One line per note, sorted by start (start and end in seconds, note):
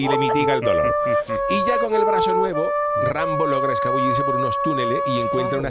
0.00 0.61 A4
0.61 1.23 D5
1.26 1.87 C#5
1.87 2.49 A4
2.51 3.14 D5
3.14 5.62 C#5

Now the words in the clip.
y le mitiga el dolor. Y ya con el brazo nuevo, Rambo logra escabullirse por unos túneles y encuentra una